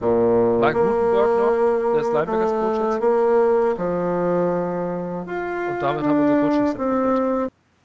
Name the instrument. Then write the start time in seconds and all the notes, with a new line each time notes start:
bassoon
0.01 A#2
0.73 A#3
2.26 A3
3.00 A#3
3.77 F3
5.26 F4
5.99 D4
6.77 C4